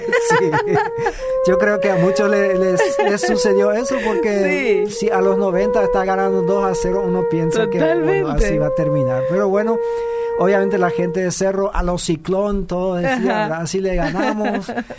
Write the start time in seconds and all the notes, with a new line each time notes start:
0.00 A#4
0.57 G#4
0.83 A#4
1.18 C5
1.69 C#5
3.17 B4
3.77 C#5
4.01 A#4
4.31 F#4
4.61 G#4
4.92 A#4
5.48 B4
6.05 A#4
8.36 C5
9.52 A#4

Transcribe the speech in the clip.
sí. Yo creo que a muchos les, sucedió eso porque si a los 90 está ganando 2 a 0, uno piensa que así va a terminar. Pero bueno, obviamente la gente de Cerro a los ciclón, todo decía, así le ganamos.